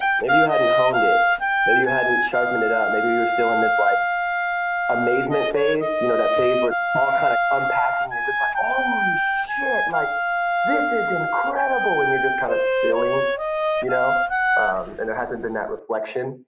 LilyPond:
\new Staff \with { instrumentName = "clarinet" } { \time 4/4 \tempo 4 = 130 g''8 f''8 dis''4 f''4 g''4 | gis''4 f''2.~ | f''2.~ f''8 dis''8 | cis''8 dis''2 f''4.~ |
f''4. gis''4 g''4.~ | g''8 gis''4 f''2~ f''8~ | f''4 g''2 c''4 | cis''4 dis''4 f''4 fis''4 | }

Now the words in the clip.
maybe you hadn't honed it. Maybe you hadn't sharpened it up. Maybe you were still in this like amazement phase, you know, that phase where it's all kind of unpacking and you're just like, holy shit, like this is incredible. And you're just kind of spilling, you know, um, and there hasn't been that reflection.